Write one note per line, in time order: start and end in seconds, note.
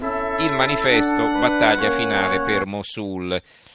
0.00 0.88 C#4
0.00 0.88 E4
0.00 1.34 A4
0.00 0.88 E5
0.88 1.76 D4
0.88 2.64 F#5
1.34 1.78 B4
1.76 2.64 A#3
1.76 2.64 C#4
1.76 2.64 C#5